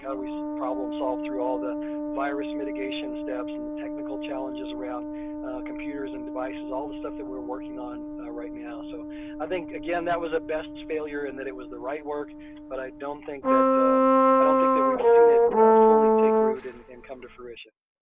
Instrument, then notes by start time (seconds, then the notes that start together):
trombone
0.00 D4
13.43 C4
15.00 A#3
15.52 A3